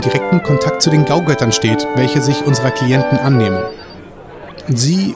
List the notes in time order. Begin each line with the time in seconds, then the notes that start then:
0.00 G3 D4 B4 G5
0.21 F5
0.41 A3 C4 C5 E5
0.62 F5
0.82 B3 D4 G4 G5
1.22 C#4 E4 A4
1.64 D4 F#5
2.29 G5
2.48 C#4 E4 A5
2.89 B3 D4 D5 G5
3.29 A3 F#4 C#5 F#5